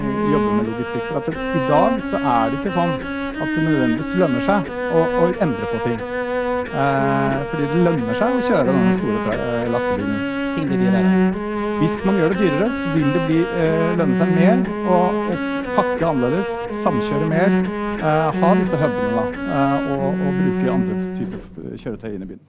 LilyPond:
\new Staff \with { instrumentName = "cello" } { \time 4/4 \tempo 4 = 90 gis4 ais4 c'4 cis'4 | c'8 cis'8 dis'4 cis'4 b4 | ais4 b4 ais8 gis8 ais4 | b4 fis8 gis8 ais8 b8 cis'4 |
fis4 gis4 ais8 c'8 cis'8 c'8 | ais8 gis8 fis4 gis4 cis'8 b8 | ais4 gis4 fis8 gis8 ais8 fis8 | b4 cis'4 fis2 | }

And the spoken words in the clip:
jobber med logistikk. For det, I dag så er det ikke sånn at det nødvendigvis lønner seg å, å endre på ting. Fordi det lønner seg å kjøre denne store lastebilen. Ting blir dyrere. Hvis man gjør det dyrere, så vil det bli, eh, lønne seg mer å, å pakke annerledes, samkjøre mer, eh, ha disse hubene da, eh, og, og bruke andre typer kjøretøy inn i byen.